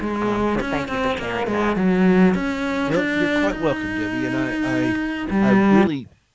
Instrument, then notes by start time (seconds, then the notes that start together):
cello
0.00 G#3
0.60 C#4
0.88 C4
1.18 A#3
1.46 G#3
1.76 F#3
2.34 C#4
2.95 D4
3.51 D#4
5.30 G3